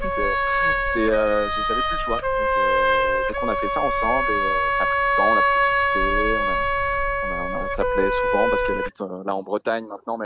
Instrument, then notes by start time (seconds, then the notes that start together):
oboe
0.00 C#5
1.12 D#5
2.22 C5
3.32 C#5
7.79 B4